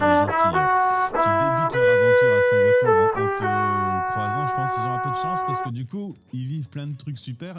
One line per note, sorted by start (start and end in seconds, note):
0.00 0.28 D4
0.28 0.53 E4
0.53 1.10 F#4
1.15 1.72 E4
1.73 2.85 B4
2.85 3.13 A4
3.15 3.42 G4
3.42 5.70 F#4